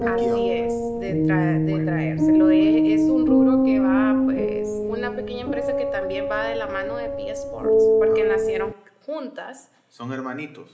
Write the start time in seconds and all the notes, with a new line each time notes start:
0.00 A#3
1.08 D#3
2.17 D#4
3.26 C4
4.36 G#3
5.45 C#4
7.62 A3